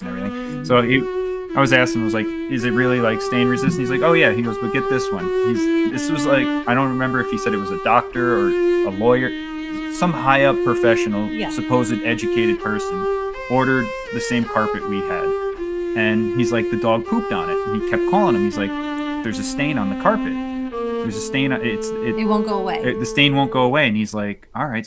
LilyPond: \new Staff \with { instrumentName = "viola" } { \time 4/4 \tempo 4 = 81 b4 fis'4 e'4. fis'8 | g'4 fis'4 g'4 fis'8 e'8 | d'4 g'2 f'4 | dis'2 f'4 dis'4~ |
dis'8 f'8 g'4 c''4 ais'8 gis'8 | g'4 f'2 g'4 | f'4 d'4 c'2 | ais8 a2.~ a8 | }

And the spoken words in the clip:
and everything. Mm-hmm. So he, I was asking, I was like, "Is it really like stain resistant?" He's like, "Oh yeah." He goes, "But get this one." He's this was like I don't remember if he said it was a doctor or a lawyer, some high up professional, Yeah. supposed educated person ordered the same carpet we had, and he's like, "The dog pooped on it," and he kept calling him. He's like, "There's a stain on the carpet. There's a stain. On, it's it, It won't go away. it- the stain won't go away. And he's like, all right.